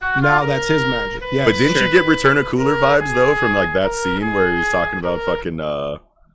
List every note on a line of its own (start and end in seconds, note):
0.01 0.21 F#4
0.21 0.40 F4
0.40 1.20 A#4
1.20 2.54 B4
2.57 2.98 A#4
2.99 3.81 G#4
3.82 4.20 A#4
4.20 5.03 G#4
5.03 5.44 A#4